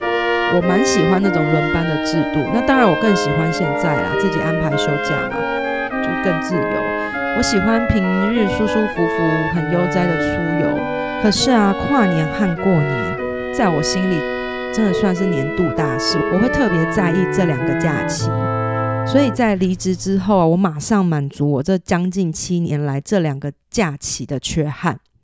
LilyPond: <<
  \new Staff \with { instrumentName = "trumpet" } { \time 4/4 \tempo 4 = 99 d''4 dis''4 f''4 g''4~ | g''4 f''4.~ f''16 dis''4 f''16~ | f''8. g''4 dis''4 c''4 f''16~ | f''8. e''4 fis''8 gis''8 a''4 fis''16~ |
fis''4.~ fis''16 g''4 fis''4~ fis''16~ | fis''8. e''4 dis''2~ dis''16~ | dis''4 e''4 cis''4 d''8 cis''8 | b'2 a'2 | }
  \new Staff \with { instrumentName = "oboe" } { \time 4/4 ais'4 c''4 ais'2 | c''2 ais'4.~ ais'16 c''16~ | c''8. ais'8 gis'8 g'4 gis'4~ gis'16~ | gis'4~ gis'16 ais'8 b'4 cis''4 a'16~ |
a'4.~ a'16 b'4 cis''4~ cis''16~ | cis''8. ais'4 b'2~ b'16~ | b'2 a'2~ | a'4 gis'4 e'2 | }
  \new Staff \with { instrumentName = "horn" } { \time 4/4 f'4 g'4 f'4 dis'4~ | dis'4.~ dis'16 d'4 dis'4~ dis'16~ | dis'16 cis'16 c'16 cis'4 dis'2 cis'16~ | cis'4.~ cis'16 d'4 e'4 d'16~ |
d'2~ d'8. cis'4~ cis'16~ | cis'8. fis'2.~ fis'16~ | fis'4 e'2 d'8 e'8 | fis'4 e'8 d'8 c'2 | }
  \new Staff \with { instrumentName = "tuba" } { \time 4/4 ais4 c'4 d'4 dis'8 d'8 | c'8 ais8 gis4.~ gis16 g4 gis16~ | gis8. ais4 c'4 gis4 cis'16~ | cis'4.~ cis'16 b4 a4 d16~ |
d8. d'4 b4 ais4~ ais16~ | ais8. fis4 b2~ b16~ | b8 a8 gis4 a8 gis8 fis8 e8 | d4 e4 a,2 | }
>>